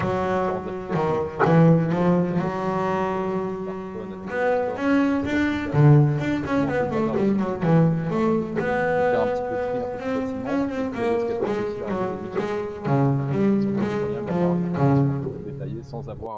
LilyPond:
\new Staff \with { instrumentName = "double bass" } { \time 4/4 \tempo 4 = 126 fis2 dis4 e4 | f4 fis2.~ | fis4 b4 cis'4 d'4 | d4 d'8 cis'8 b8 a8 g8 fis8 |
e4 a4 b2~ | b4 c'4 cis'8 c'8 ais4 | gis4 fis4 gis4 cis4 | g4 gis4 f4 cis4 | }